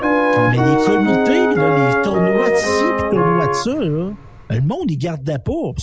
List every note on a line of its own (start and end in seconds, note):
0.00 0.52 D4
0.00 0.53 F4
0.00 0.52 B4
0.00 0.54 G#5
0.53 1.06 D#4
0.53 1.04 F#4
0.53 1.04 A#4
0.53 1.55 F#5
1.04 1.57 C4
1.04 1.55 D#4
1.04 2.08 G#4
1.55 2.34 C#4
1.55 2.10 C#4
1.55 2.07 F5
2.09 2.61 F#3
2.09 2.61 A#4
2.09 3.14 D#5
2.36 2.49 C4
2.49 2.62 A#3
2.61 3.13 G#3
2.61 3.15 C4
2.61 3.65 G#4
3.13 3.65 C#3
3.13 3.68 F4
3.13 3.66 C#5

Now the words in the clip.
Mais les comités, là, les tournois de ci puis tournois de ça, là, le monde, il gardait pas.